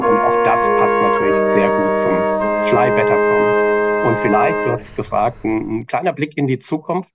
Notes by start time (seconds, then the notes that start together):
0.00 A#3 F4 A#4 C#5
0.61 G#3
1.21 G3 D#4
2.39 G#3 G#4 C5